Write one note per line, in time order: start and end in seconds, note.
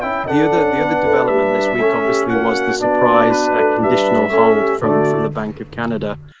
0.00 0.27 C#4
0.00 0.27 E4
0.00 0.26 E5
0.00 0.25 G5
0.26 1.78 D4
0.26 0.53 D4
0.26 0.76 A4
0.26 1.26 F#5
0.54 0.76 C#4
0.76 1.02 B3
0.76 1.78 B4
1.04 1.29 A3
1.26 1.78 G3
1.26 2.27 E5
1.78 2.29 A3
1.78 2.78 C#4
1.78 2.03 A4
2.03 2.29 G4
2.28 2.80 A#3
2.28 3.81 F#4
2.28 2.79 F#5
2.78 3.55 B3
2.78 4.29 D4
2.78 3.30 D5
3.30 3.80 B4
3.55 3.80 A3
3.81 4.30 G3
3.81 4.30 B4
3.81 4.81 E5
4.29 4.80 A3
4.29 4.80 C#4
4.29 4.56 A4
4.57 4.80 G4
4.80 5.32 D3
4.80 5.31 A3
4.80 5.30 F#4
4.80 5.32 D5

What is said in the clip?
the other the other development this week obviously was the surprise uh, conditional hold from from the Bank of Canada